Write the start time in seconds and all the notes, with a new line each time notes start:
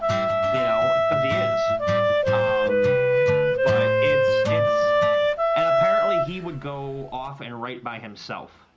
0.00 E5
1.79 D5
2.23 C5
2.68 B4
3.56 C5
4.45 D5
5.36 E5